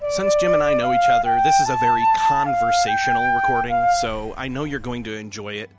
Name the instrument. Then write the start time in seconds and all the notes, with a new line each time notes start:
flute
0.00 D5
0.82 F5
1.23 G5
1.64 A5
2.45 F5
2.86 G5
3.68 F5